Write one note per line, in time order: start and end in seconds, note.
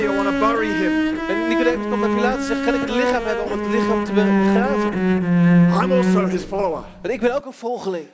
0.00 0.56 C#4
0.56 1.14 D#4
1.16 1.74 E4
1.74 2.32 G#3
2.32 2.88 C#4
2.88 3.16 B3
3.16 3.45 A#3
3.53 4.07 G#3
4.07 4.63 G3
4.63 4.92 G#3
4.94 5.21 F#3
5.21 5.80 F3
5.80 6.38 F#3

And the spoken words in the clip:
I want to bury him. En Nicodemus komt bij Pilatus en zegt, kan ik het lichaam hebben om het lichaam te be- begraven? I'm also his follower. Want ik ben ook een volgeling.